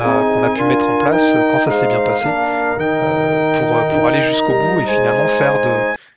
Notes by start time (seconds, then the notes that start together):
0.00 C4 D#4 G#4 G#5
0.55 D4 F4 A#4
1.11 D#4 G5
1.67 G#3 C5 F5
2.20 A#3 D4 A#4
2.76 D#3 D#4 G5
3.92 D#4
4.32 A#5
4.47 G3
4.85 G#3 C5 G#5